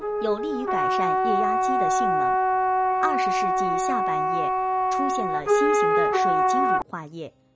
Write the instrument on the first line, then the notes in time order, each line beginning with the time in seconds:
trombone
0.00 G#4
0.66 F#4
5.46 G#4
6.12 F#4